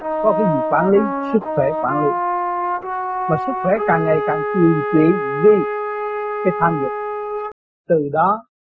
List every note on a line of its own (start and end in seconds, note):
0.00 0.92 D#4
0.92 1.39 C#4
1.44 1.87 D#4
1.87 2.81 F4
2.81 3.75 F#4
3.77 7.52 G#4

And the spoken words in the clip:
có cái gì quản lý? Sức khỏe quản lý. Mà sức khỏe càng ngày càng tiêu trị vì cái tham dục. Từ đó